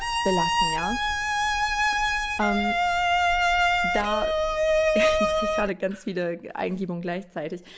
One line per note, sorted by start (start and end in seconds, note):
0.00 0.77 A#5
0.77 2.40 G#5
2.40 4.02 F5
4.04 5.66 D#5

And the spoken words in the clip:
belassen, ja. Ähm, da jetzt kriege ich gerade ganz viele Eingebungen gleichzeitig.